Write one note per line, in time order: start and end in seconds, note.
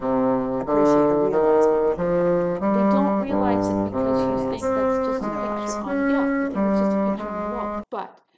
0.00 0.64 C3
0.66 1.30 D3
1.30 1.95 D#3
1.97 2.60 F3
2.60 3.25 G3
3.28 3.91 G2
3.91 4.56 C3
4.61 5.20 C4
5.20 5.84 G#3
5.84 6.50 C#4
6.54 7.17 G3
7.17 7.82 G#3